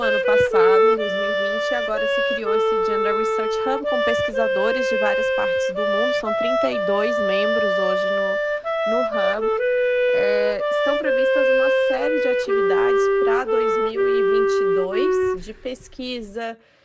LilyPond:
\new Staff \with { instrumentName = "clarinet" } { \time 4/4 \tempo 4 = 125 c''8 b'8 a'4 d''2 | cis''4 a'2. | d''4 c''2. | d''4 e''4 d''2~ |
d''2 e''4 d''8 a'8 | b'2 d''4 c''4~ | c''4 b'4 g'2 | a'4 g'2 fis'4 | }